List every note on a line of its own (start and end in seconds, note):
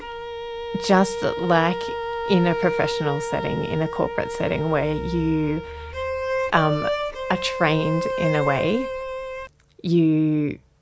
0.00 5.92 A#4
5.92 6.52 C5
6.53 7.12 D5
7.14 9.47 C5